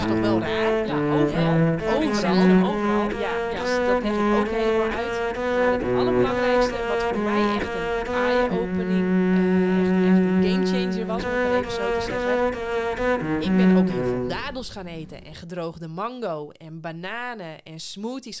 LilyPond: \new Staff \with { instrumentName = "cello" } { \time 4/4 \tempo 4 = 134 a,4 a4 d4 e4 | a8 gis8 fis4 gis4 ais4 | b4 gis4 a4 ais4 | b4 b,4 b4 ais4 |
gis4 ais4 b4 fis4~ | fis1~ | fis4 b4 ais4 b4 | ais4 b8 dis8 fis4 b,4 | }